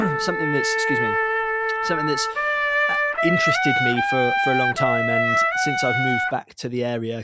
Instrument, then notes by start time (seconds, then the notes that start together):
trumpet
0.00 A4
2.35 D5
3.17 E5
3.54 F#5
3.95 G5
4.76 E5
5.51 F#5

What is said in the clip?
something that's, excuse me, something that's interested me for for a long time, and since I've moved back to the area,